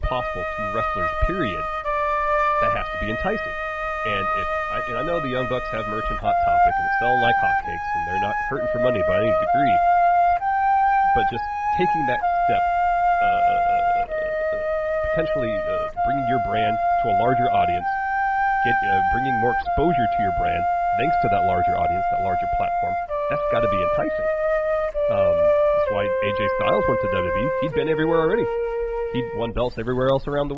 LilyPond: \new Staff \with { instrumentName = "flute" } { \time 4/4 \tempo 4 = 65 dis''2 d''4 dis''4~ | dis''2~ dis''8. f''8 g''8.~ | g''16 gis''4 dis''4 f''4 g''8.~ | g''16 gis''4 f''2 dis''8.~ |
dis''4~ dis''16 f''2 g''8.~ | g''4~ g''16 f''2~ f''8.~ | f''4 d''4 dis''4 d''4 | c''2 ais'2 | }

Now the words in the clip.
possible to wrestlers, period, that has to be enticing. And if I, and I know the Young Bucks have merch and Hot Topic and it's selling like hotcakes, and they're not hurting for money by any degree, but just taking that step, uh, uh, uh, uh, potentially uh, bringing your brand to a larger audience, get uh, bringing more exposure to your brand thanks to that larger audience, that larger platform. That's got to be enticing. Um, that's why AJ Styles went to WWE. He'd been everywhere already. He'd won belts everywhere else around the